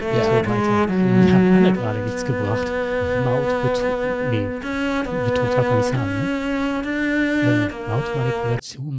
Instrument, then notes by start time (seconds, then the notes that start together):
cello
0.00 A3
0.45 G#3
0.88 F#3
1.74 B3
4.62 C#4
5.05 B3
5.95 C#4
6.83 D4
7.70 A#3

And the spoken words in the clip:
und ja. so weiter. Mhm. Die haben alle gerade nichts gebracht. Maut, Betrug, nee, Betrug darf man nicht sagen, ne? Äh, Mautmanipulation,